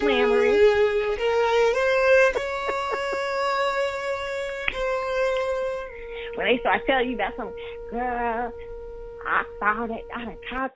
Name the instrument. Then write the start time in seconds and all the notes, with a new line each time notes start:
violin
0.00 G#4
1.18 A#4
1.73 C5
2.35 C#5
4.72 C5
5.89 A#4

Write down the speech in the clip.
glamorous. When they start telling you about something, girl, I saw that, I caught